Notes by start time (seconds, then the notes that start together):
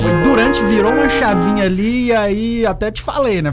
0.00 F3 F4 G#4 C5
0.19 D#3 C#5
0.42 C#3 A#4
0.83 D#3 D#4 G4
1.06 C#4
1.24 G#2 C4 D#4 G#4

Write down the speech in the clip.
Foi durante, virou uma chavinha ali, e aí até te falei, né?